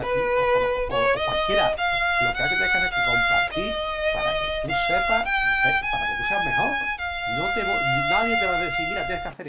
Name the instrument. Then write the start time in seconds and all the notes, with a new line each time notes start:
violin
0.02 B4
0.90 C#5
1.16 D#5
1.77 F5
2.34 F#5
2.91 F5
3.51 D#5
4.69 F5
5.25 G5
5.82 G#5
6.97 F5